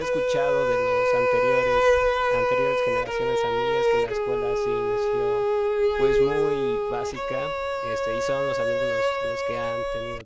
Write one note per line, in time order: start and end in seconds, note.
0.00 3.05 B4
3.06 4.08 A#4
4.08 7.13 G#4
7.15 10.20 C#5